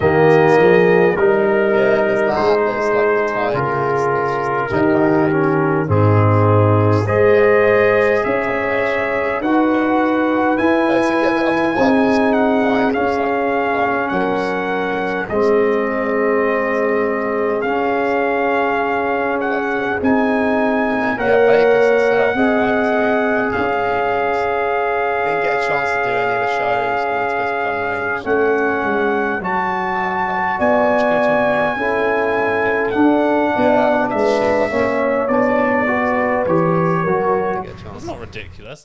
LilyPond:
<<
  \new Staff \with { instrumentName = "trumpet" } { \time 4/4 \tempo 4 = 51 dis''4 ais'4 c''4 ais'4~ | ais'4 gis'4 dis''4 e''4 | fis''4 gis''4. fis''8 f''4 | fis''4 dis''2 f''4~ |
f''8 fis''8 gis''4 fis''2 | f''1 | fis''4 a''4 gis''2 | fis''4 e''4 d''4 cis''4 | }
  \new Staff \with { instrumentName = "horn" } { \time 4/4 g'8 gis'8 ais'4 gis'2 | g'4 dis'4 c''4 cis''4 | b'2 gis'2 | ais'4 gis'2.~ |
gis'2 cis''4 dis''4 | cis''1~ | cis''2 d''4 a'4~ | a'8 d''8 b'8 cis''4 b'4 ais'8 | }
  \new Staff \with { instrumentName = "trombone" } { \time 4/4 ais4 dis'2 f'4 | dis'8 cis'8 c'4 gis'2 | fis'4 e'4 dis'4 cis'4~ | cis'4 c'2 cis'4~ |
cis'4 dis'4 ais'4 gis'4~ | gis'1 | cis'4 fis'2 e'4 | d'4. cis'8 d'8 fis'8 g'8 fis'8 | }
  \new Staff \with { instrumentName = "tuba" } { \time 4/4 dis8 f8 g4 gis4 cis4 | dis4 gis,4 gis4 cis'4 | dis'4 e'4 c'4 cis'4 | fis4 gis2 cis'4~ |
cis'4 c'4 ais4 c'4 | cis'1 | a8 gis8 fis4 b4 cis'4 | d'8 b8 gis8 ais8 b4 e8 fis8 | }
>>